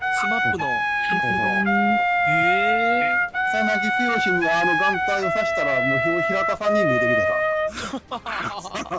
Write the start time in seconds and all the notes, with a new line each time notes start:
0.00 F#5
0.58 G#5
1.65 F5
3.33 F#5
4.40 G#5
4.93 F#5
5.21 E5
6.63 D#5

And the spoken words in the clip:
スマップの。そうそう。へえ。草彅剛にあの眼帯を刺したら、もう平田さんに見えてきてさ。